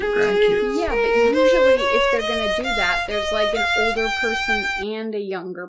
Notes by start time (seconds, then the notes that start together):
0.00 G#4
0.89 A#4
1.33 C5
1.77 C#5
2.18 D#5
2.63 F5
3.10 D#5
3.55 F5
3.95 G5